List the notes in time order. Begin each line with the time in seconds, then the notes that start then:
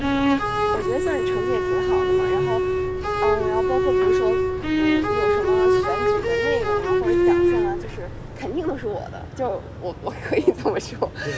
0.00 C#4
0.39 G#4
0.81 F#4
3.03 G#4
3.39 F#4
4.63 D#4
5.03 G#4
5.43 F#4
5.82 G#4
6.23 A#4
6.63 G#4
6.84 F#4
7.03 F4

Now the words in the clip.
我觉得算是成绩也挺好的嘛，然后。嗯，然后包括比如说，嗯，有什么选举的内容啊，或者奖项啊，就是肯定都是我的， 就我我可以这么说，